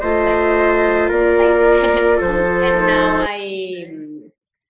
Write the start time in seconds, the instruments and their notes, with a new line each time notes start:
0.00 bassoon A3, viola F4, trumpet C5, flute D#5
1.09 bassoon A#3, trumpet A#4, flute D5
2.17 bassoon F3, trumpet A4, flute C5
2.74 viola D#4